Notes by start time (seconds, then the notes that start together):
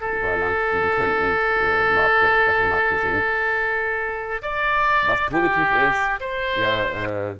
0.00 A4
4.42 D5
5.31 G4
6.20 C5